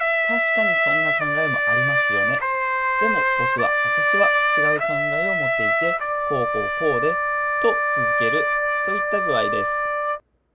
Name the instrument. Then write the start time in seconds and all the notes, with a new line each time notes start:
trumpet
0.00 E5
1.20 D5
2.40 C5
3.57 D5
4.79 E5
6.00 D5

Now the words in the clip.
確かにそんな考えもありますよね。でも僕は、私は違う考えを持っていて、こうこうこうで、と続けるといった具合です。